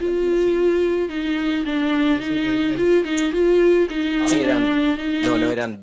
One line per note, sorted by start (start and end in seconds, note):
0.00 1.09 F4
1.09 1.64 D#4
1.65 2.20 D4
2.20 2.75 D#4
2.77 3.04 F4
3.04 3.32 D#4
3.32 3.87 F4
3.90 4.42 D#4
4.42 4.97 D4
4.97 5.53 D#4